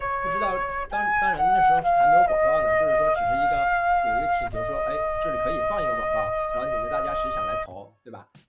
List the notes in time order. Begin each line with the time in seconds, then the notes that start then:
0.00 C#5
0.91 G#5
1.36 F#5
1.83 F5
2.27 D#5
3.15 F5
4.52 D#5